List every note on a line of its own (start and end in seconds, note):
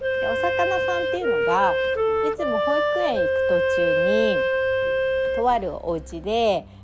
0.00 1.17 C5
1.20 1.57 A#4
1.57 1.95 C5
1.95 2.34 A4
2.37 3.13 D5
3.13 5.47 C5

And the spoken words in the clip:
でお魚さんっていうのがいつも保育園行く途中にとあるお家で